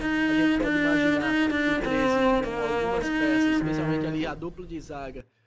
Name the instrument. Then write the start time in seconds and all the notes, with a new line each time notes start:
cello
0.00 D#4
0.63 D4
1.21 D#4
1.50 D4
1.84 C4
2.43 A#3
3.01 D#4
3.61 D#3